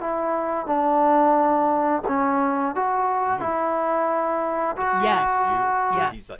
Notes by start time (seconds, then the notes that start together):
0.00 E4
0.66 D4
2.07 C#4
2.75 F#4
3.39 E4
4.76 F#4